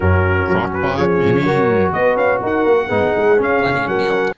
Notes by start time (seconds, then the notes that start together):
0.00 F#2 C#4 F#4 A#4
0.48 F#3
0.73 B4
0.96 F3 G#4 C#5
1.43 F#3 F#4 A#4
1.92 B3 B4 D#5
2.15 C#4 F5
2.42 D#4 A#4 F#5
2.65 A#3
2.86 B3 D#4 G#4
3.16 G#3
3.37 C#4 F5
3.64 C#3
3.87 F#3 A#4 F#5